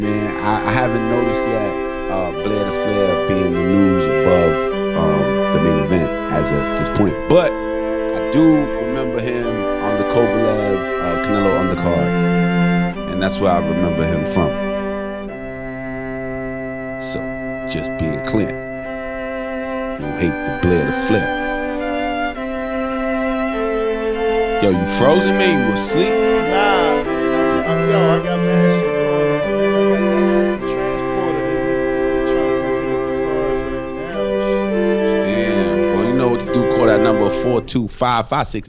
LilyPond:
<<
  \new Staff \with { instrumentName = "violin" } { \time 4/4 \tempo 4 = 51 c''2 d''4 e''4 | d''4 e''4 c''2 | d''4 e''4 f''4 d''4~ | d''4 e''2.~ |
e''4 g''4. f''8 e''4~ | e''8 f''8 g''4 f''4 e''4 | d''2 c''2~ | c''4 d''2 c''4 | }
  \new Staff \with { instrumentName = "violin" } { \time 4/4 g'2. c''4 | b'2 a'2 | g'2 a'4 g'4~ | g'1~ |
g'1 | a'4 b'4 a'4 g'8 c''8~ | c''4 b'4 g'2~ | g'4 b'8 a'8 b'4 g'4 | }
  \new Staff \with { instrumentName = "viola" } { \time 4/4 e'2 g'2~ | g'4 e'2. | d'4 c'2 b4~ | b4 c'2.~ |
c'4 d'8 c'8 d'4 c'4~ | c'4 d'4 c'8 d'8 e'8 g'8 | a'4 g'8 f'8 e'2~ | e'4 g'8 f'16 e'16 f'4 e'4 | }
  \new Staff \with { instrumentName = "cello" } { \time 4/4 c'2 b4 c'4 | g4 gis4 a2 | b4 c'4 f4 g4~ | g4 c2. |
c'4 b2 c'4 | a4 g4 a8 b8 c'8 e8 | f8 d8 g4 c2~ | c4 g2 c4 | }
>>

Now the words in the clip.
man. I, I haven't noticed yet. Uh, Blair the Flair being the news above um, the main event as at this point, but I do remember him on the Kovalev uh, Canelo undercard, and that's where I remember him from. So, just being clear, no hate to Blair the Flair. Yo, you frozen, man? You asleep? Nah, man. I'm uh, yo. I got mad shit going on, man. I got that. That's the transporter. They they they trying to come pick up the cars right now and shit. They trying. Damn. Well, you know what to do. Call that number four two five five six